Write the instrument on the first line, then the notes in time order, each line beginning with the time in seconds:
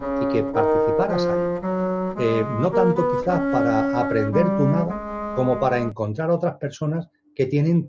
bassoon
0.00 C#3
0.53 D#3
1.07 F3
1.61 F#3
2.14 G#3
2.71 A#3
2.94 B3
3.27 C#4
4.31 G3
4.88 G#3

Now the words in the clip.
y que participaras ahí. Eh, no tanto quizás para aprender tu nada, como para encontrar otras personas que tienen